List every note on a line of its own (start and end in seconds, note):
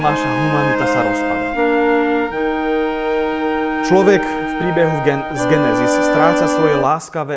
0.00 1.54 G#3
0.00 1.53 D#4
0.00 1.54 C5
0.00 0.76 G#5
0.79 2.31 F5
1.53 2.30 A#3
1.53 2.29 D4
1.53 5.35 A#4
2.30 4.58 D#3
2.30 5.34 D#4
2.30 6.86 G5
4.58 5.34 D#4
5.34 6.86 B3
5.34 6.86 D4
5.34 6.86 D5